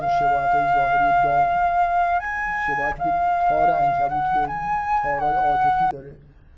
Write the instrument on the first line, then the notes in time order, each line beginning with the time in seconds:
flute
0.00 F5
2.19 G#5
2.98 F5
4.08 F#5
4.47 G#5
5.19 F#5